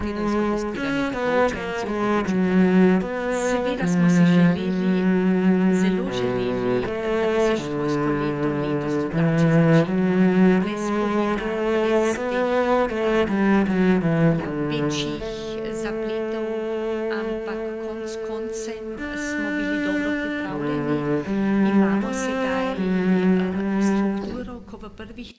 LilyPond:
\new Staff \with { instrumentName = "cello" } { \time 4/4 \tempo 4 = 79 gis4 cis'8 b8 ais8 gis8 fis4 | b4 f4 fis2 | b,4 a4 d2 | e4 fis4 gis4 a4 |
b4 a8 g8 fis8 e8 d4 | a1~ | a4 d'2 d4 | g4 c'4 fis4 g4 | }